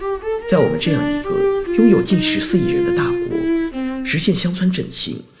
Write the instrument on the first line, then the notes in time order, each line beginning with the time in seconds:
viola
0.00 G4
0.22 A4
0.42 A#4
0.83 D4
1.23 G4
1.66 F4
2.07 D#4
2.48 F4
3.30 E4
3.71 C4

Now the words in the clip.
在我们这样一个拥有近十四亿人的大国，实现乡村振兴